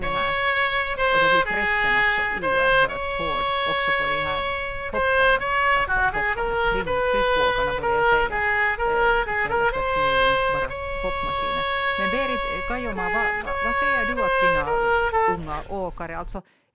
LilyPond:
\new Staff \with { instrumentName = "oboe" } { \time 4/4 \tempo 4 = 125 cis''2 c''4 gis'4~ | gis'4 c''4 cis''2~ | cis''2~ cis''16 c''4 cis''8.~ | cis''16 fis'8 gis'8 ais'4 b'4.~ b'16~ |
b'16 ais'4 gis'4 ais'4 gis'8 ais'16~ | ais'16 c''2 cis''4.~ cis''16~ | cis''2. gis'4 | cis''4. c''4 ais'4 a'8 | }